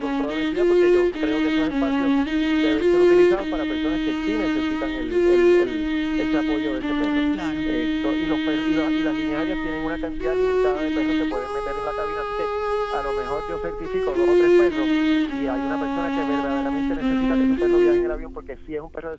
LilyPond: \new Staff \with { instrumentName = "viola" } { \time 4/4 \tempo 4 = 106 cis'8 dis'8 f'4 dis'4 cis'4 | dis'4 f'4 dis'2~ | dis'4 f'4 dis'2 | d'4 dis'2.~ |
dis'2 fis'4 dis'4 | gis'1~ | gis'8 fis'8 f'4 dis'4 cis'4~ | cis'2 c'4 f'4 | }